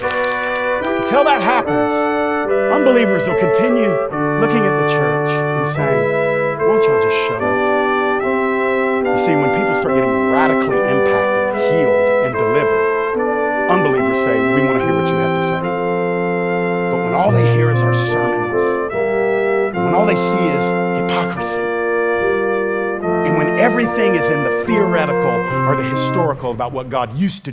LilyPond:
<<
  \new Staff \with { instrumentName = "trumpet" } { \time 4/4 \tempo 4 = 73 d''4 g''4 fis''4 e''4~ | e''4 d''2 e''4 | c''4 d''4 e''4 f''4 | e''4 d''4 e''4 c''4 |
d''4 e''4 g''4 f''4~ | f''4 d''2 e''4 | f''2 d''2 | dis''4 d''4 c''2 | }
  \new Staff \with { instrumentName = "horn" } { \time 4/4 b'4. cis''8 d''2 | cis''4 a'2 b'4 | a'4 g'2.~ | g'2 b'4 a'4~ |
a'8 g'2~ g'8 a'4~ | a'4 f'2 g'4 | a'2 f'2~ | f'2.~ f'8 dis'8 | }
  \new Staff \with { instrumentName = "trombone" } { \time 4/4 fis'4 g'4 a'4 b'4 | a'8 g'8 fis'2 e'4~ | e'4 d'4 c'4 d'4 | c'4 b2 e'4 |
d'4 c'2.~ | c'4 ais8 c'8 d'8 c'8 ais4 | c'2 ais2 | a4 ais4 a8 ais8 c'4 | }
  \new Staff \with { instrumentName = "tuba" } { \time 4/4 b4 e'4 d'4 g4 | a4 d2 gis4 | a4 b4 c'4 b4 | c'4 g4 gis4 a4 |
b4 c'4 e4 f4~ | f4 ais,4 ais8 a8 g4 | f2 ais4 g4 | f4 ais4 f4 c4 | }
>>